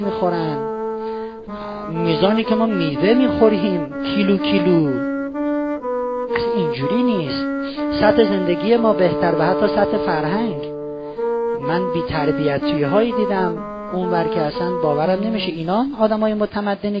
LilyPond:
\new Staff \with { instrumentName = "bassoon" } { \time 4/4 \tempo 4 = 124 a2. gis4 | a4 b8 cis'8 d'2 | cis'4 d'4 cis'4 d'4 | b4 ais4 b4 cis'4 |
d'2 d2~ | d2. ais4 | b4 cis'4 d'8 cis'8 b8 a8 | gis4 a4 b4 fis4 | }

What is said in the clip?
می‌خورن میزانی که ما میوه می‌خوریم کیلو کیلو. اینجوری نیست. سطح زندگی ما بهتر و حتی سطح فرهنگ. من بی تربیتی هایی دیدم. اونور که اصلا باورم نمیشه. اینا آدم های متمدنی